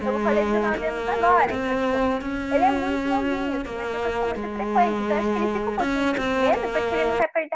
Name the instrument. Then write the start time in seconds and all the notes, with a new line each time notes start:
cello
0.00 G#3
0.76 A#3
1.49 C4
2.21 C#4
3.65 A#3
4.35 G#3
5.79 C#4
6.17 C4
6.53 A#3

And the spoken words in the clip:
Eu vou fazer 19 anos agora. Então, tipo, ele é muito novinho, se machuca com muita frequência. Então, acho que ele fica um pouquinho com esse medo, porque ele não quer perder